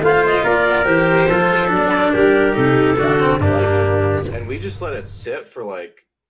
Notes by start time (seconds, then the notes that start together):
0.00 A3 F4 C5 F5
0.25 D#5
0.43 A#3 A#4 D5
0.85 E3 G4 C5
1.28 F3 F4 A4
1.67 F#3 D4 D5
2.12 G3 G4 A#4
2.52 C3 D#4 A4
2.98 D3 D4 F#4
3.19 C4
3.39 G2 A#3 D4 G4